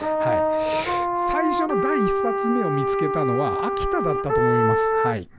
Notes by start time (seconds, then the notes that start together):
0.00 D#4
0.85 F4
1.68 G4
4.28 A4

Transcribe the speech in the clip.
はい。最初の第一冊目を見つけたのは秋田だったと思います。はい。